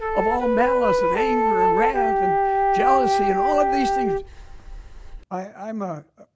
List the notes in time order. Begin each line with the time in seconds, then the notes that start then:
0.00 A4
0.39 B4
1.15 A4
1.93 G4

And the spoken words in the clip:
of all malice and anger and wrath and jealousy and all of these things. I, I'm a,